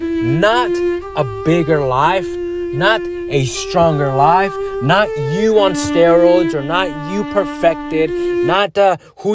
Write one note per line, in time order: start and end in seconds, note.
0.00 0.47 E4
0.52 1.01 F4
1.01 2.02 G4
2.04 3.54 F4
3.54 5.02 G4
5.02 5.53 A4
5.56 6.05 D4
6.05 6.55 E4
6.55 8.06 D4
8.06 8.56 F4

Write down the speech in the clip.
not a bigger life, not a stronger life, not you on steroids or not you perfected, not uh, who